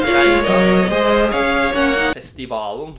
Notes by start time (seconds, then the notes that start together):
0.00 A#3 F4 C#5 F5
0.24 G#3
0.43 F#3 A#4 D#5
0.89 G#3 G#4 C5
1.30 C#4 C#5 F5
1.73 A#3 C#4 F#5
1.96 D#4